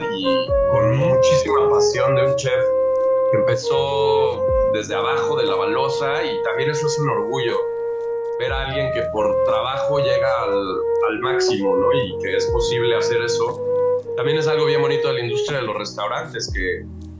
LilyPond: \new Staff \with { instrumentName = "horn" } { \time 4/4 \tempo 4 = 124 ais'8 c''8 cis''4 c''4 gis'4 | cis''4 c''2~ c''8 ais'8 | a'4 c''4 ais'2~ | ais'1~ |
ais'2 dis''4 c''4 | cis''4. b'8 ais'4 fis'4 | b'4 ais'2. | b'4 ais'2~ ais'8 gis'8 | }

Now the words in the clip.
y con muchísima pasión de un chef que empezó desde abajo de la balosa y también eso es un orgullo ver a alguien que por trabajo llega al, máximo, ¿no? Y que es posible hacer eso. También es algo bien bonito de la industria de los restaurantes, que